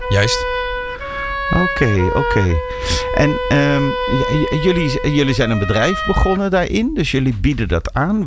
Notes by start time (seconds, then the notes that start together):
0.00 B4
0.99 C#5
1.98 A#4
2.48 B4
5.39 D#5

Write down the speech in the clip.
Juist. Oké, oké. En um, jullie, jullie zijn een bedrijf begonnen daarin, dus jullie bieden dat aan.